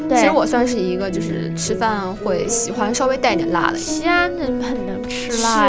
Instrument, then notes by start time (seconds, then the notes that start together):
tuba
0.00 D#4
0.54 B3
1.09 E3
1.66 F#3
2.19 G#3
2.48 A#3
2.74 B3
3.29 E4
3.86 D#4
4.14 C#4
4.42 B3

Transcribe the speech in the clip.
对。其实我算是一个就是吃饭会喜欢稍微带点辣的。西安人很能吃辣。